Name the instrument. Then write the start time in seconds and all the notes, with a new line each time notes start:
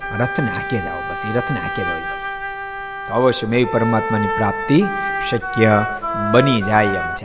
oboe
0.00 G4
3.62 A4
4.79 G4
5.40 F#4
6.00 E4
6.59 F#4